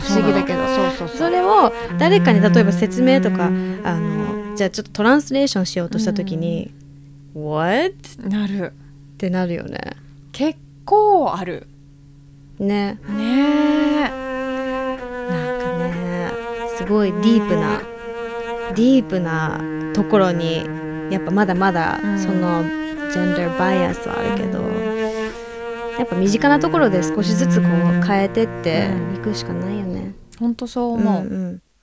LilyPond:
\new Staff \with { instrumentName = "cello" } { \time 4/4 \tempo 4 = 64 cis'8 c'8 ais4 f4 fis4 | gis4 cis2.~ | cis1~ | cis2 cis'4 c'4 |
b4 ais4 gis4 ais4 | dis2. dis'4~ | dis'8 d'8 c'8 ais8 a4 ais4 | dis4 f4 ais,2 | }